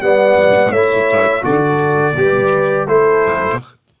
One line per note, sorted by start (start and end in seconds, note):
0.00 0.70 G3
0.00 0.73 B3
0.00 0.69 D5
0.00 0.72 F#5
0.69 1.42 A3
0.69 1.41 E4
0.69 1.41 C#5
0.69 1.43 E5
1.41 2.15 D3
1.41 2.12 F#4
1.41 2.15 A4
1.41 2.87 D5
2.16 2.86 G3
2.16 2.87 G4
2.16 2.87 B4
2.86 3.57 A3
2.86 3.58 E4
2.86 3.58 A4
2.86 3.58 C5